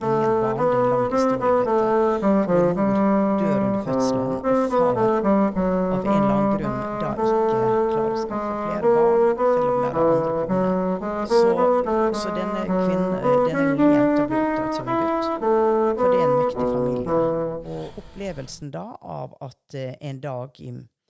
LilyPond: \new Staff \with { instrumentName = "bassoon" } { \time 4/4 \tempo 4 = 109 a4 b4 c'8 b8 a4 | g8 f8 g2 c4 | c'8 b8 a8 g8 fis4 g4 | gis4 a2 gis4 |
ais4 b4 e4 fis4 | gis8 ais8 b8 a8 gis4 fis4 | b8 cis'8 d'4 dis'4 e'4 | a4 b4 b,4 e4 | }